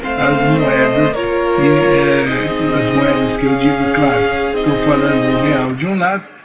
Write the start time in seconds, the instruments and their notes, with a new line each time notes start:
0.00 cello A3, viola C4, violin C5 F5
0.58 violin D#5
1.13 cello A#3, viola F4, violin A#4 C#5
2.24 cello C4, viola D#4, violin G#4 D#5
3.39 cello C#4, viola C#4, violin F5
4.52 cello C4, viola D#4, violin D#5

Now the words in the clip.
as moedas e eh, as moedas que eu digo, claro, estou falando o real de um lado,